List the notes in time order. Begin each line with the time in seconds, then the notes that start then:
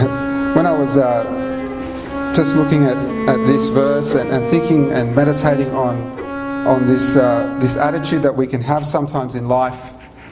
0.00 C#4
1.02 C4
2.06 C#4
3.07 A3
4.14 A#3
5.14 C4
6.20 C#4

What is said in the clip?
when I was uh, just looking at, at this verse and, and thinking and meditating on, on this, uh, this attitude that we can have sometimes in life.